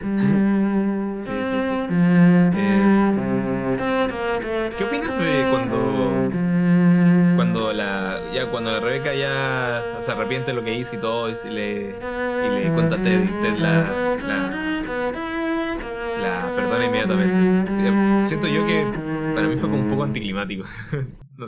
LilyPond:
\new Staff \with { instrumentName = "cello" } { \time 4/4 \tempo 4 = 95 g2 c'4 f4 | g4 c4 c'8 ais8 a8 ais8 | c'4 c4 f2 | ais1~ |
ais2. b4 | e8 fis8 gis8 e8 b8 cis'8 dis'8 b8 | e'4 ais4 b4 fis4 | g4 gis4 dis4 gis,4 | }